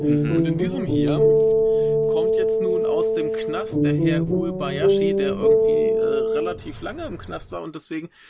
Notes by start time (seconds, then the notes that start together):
0.00 D3
0.29 E3
0.58 F#3
0.88 D3
1.15 A3
3.72 D3
3.98 E3
4.30 F#3
4.80 G3
5.41 A3